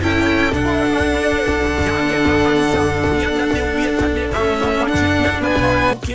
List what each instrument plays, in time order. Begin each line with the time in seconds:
0.00 cello C#4, viola E4, violin A4 G5
0.52 viola D4, cello D4, violin F#5
1.66 cello D3
3.23 cello D4
4.33 viola A3, cello C#4, violin E5
4.85 viola D4, cello D4, violin F#5
5.40 cello B3, violin B4 G#5